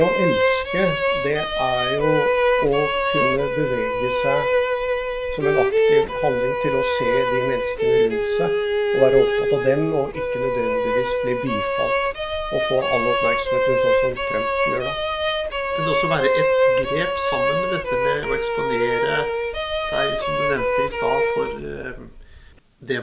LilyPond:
\new Staff \with { instrumentName = "violin" } { \time 4/4 \tempo 4 = 89 c''4 cis''4 dis''4 b'4 | cis''4 b'2. | g'8 a'8 b'2~ b'8 a'8 | gis'2. b'4~ |
b'4 cis''4 dis''4 cis''4 | c''4 cis''4 dis''4 cis''4 | c''4 cis''4. b'8 ais'4~ | ais'4 dis''4 cis''8 b'8 ais'4 | }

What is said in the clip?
å elske, det er jo å kunne bevege seg som en aktiv handling til å se de menneskene rundt seg og være opptatt av dem, og ikke nødvendigvis bli bifalt og få all oppmerksomheten, sånn som Trump gjør da. Kan det også være et grep sammen med dette med å eksponere seg, som du nevnte i stad, for eh, det